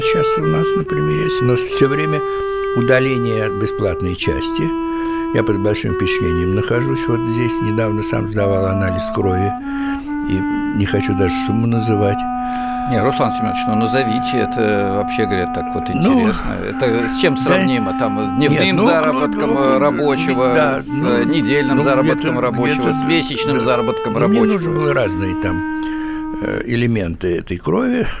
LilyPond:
\new Staff \with { instrumentName = "clarinet" } { \time 4/4 \tempo 4 = 72 a'8 g'8 fis'4 g'2~ | g'4 e'2 fis'4 | e'2 a4 b8 cis'8 | d'4 c'4 b2~ |
b1 | c'2. d'4 | c'4 d'2 c'4 | a'4 g'8 f'8 dis'2 | }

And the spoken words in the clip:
сейчас у нас, например, есть, но все время удаление бесплатной части. Я под большим впечатлением нахожусь вот здесь. Недавно сам сдавал анализ крови, и не хочу даже сумму называть. Не, Руслан Семенович, ну назовите, это вообще, говорят, так вот ну, интересно. Ну, это с чем сравнимо? Да, Там дневным нет, ну, заработком ну, рабочего, да, с ну, недельным ну, заработком рабочего, с месячным да, заработком ну, рабочего. Мне нужно было разные там элементы этой крови,